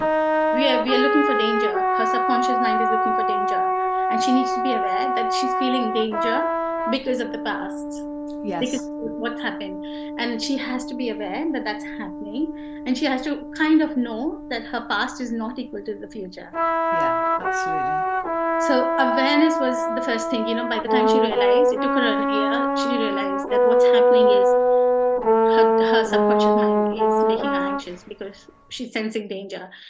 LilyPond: \new Staff \with { instrumentName = "trombone" } { \time 4/4 \tempo 4 = 69 dis'4 gis'4 fis'2~ | fis'2. e'4 | d'1~ | d'1~ |
d'2. e'4 | fis'4 e'2. | a8 b8 cis'2 b4~ | b4 a4 gis4 a8 cis'8 | }